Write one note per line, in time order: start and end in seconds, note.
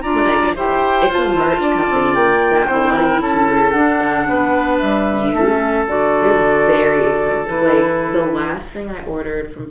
0.00 0.56 D4
0.00 0.55 F4
0.00 0.55 D5
0.00 0.53 A#5
0.55 1.08 E4
0.55 1.08 G4
0.55 1.61 C5
0.55 1.11 G5
1.08 1.34 F4
1.08 2.68 F4
1.08 2.14 A5
1.35 1.59 E4
1.59 1.85 D4
1.59 2.66 D5
1.89 2.14 C4
2.14 2.67 A#3
2.14 3.20 G5
2.66 3.20 C4
2.66 3.72 E4
2.66 2.93 C5
2.94 3.21 A#4
3.20 3.72 C#4
3.20 4.27 A4
3.20 3.70 A5
3.70 5.31 D4
3.70 4.26 D4
3.70 4.76 F#5
4.28 4.81 B3
4.28 5.35 B4
4.78 5.32 G3
4.78 5.84 E5
5.32 5.85 A3
5.32 5.87 C#4
5.32 8.53 A4
5.87 7.47 D3
5.87 7.47 F#4
5.87 7.47 D5
7.47 8.54 E3
7.47 8.53 E4
7.47 8.54 B4